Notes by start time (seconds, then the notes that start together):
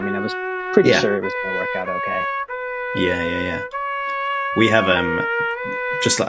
0.00 F#4
1.22 B4
1.84 C#5
2.48 B4
3.71 C#5
4.95 A#4
5.56 B4